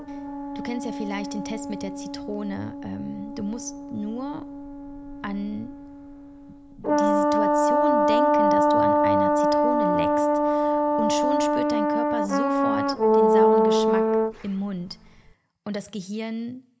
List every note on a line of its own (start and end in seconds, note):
0.00 6.82 C#4
6.85 12.29 D4
12.29 12.97 C#4
12.97 14.33 A3